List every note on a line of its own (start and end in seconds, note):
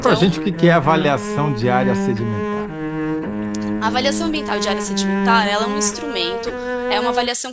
0.00 0.26 C#3
0.27 0.54 D#3
0.55 0.82 E3
0.84 1.07 F#3
1.07 1.61 G#3
1.62 2.16 G3
2.18 2.68 G#3
2.68 3.22 D#3
3.25 4.33 G#2
4.33 4.86 G#3
4.86 5.41 G3
5.42 5.93 G#3
5.93 6.47 A#3
6.50 7.29 B3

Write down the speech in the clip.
para a gente o Então, que é avaliação de área sedimentar. A avaliação ambiental de área sedimentar, é um instrumento, é uma avaliação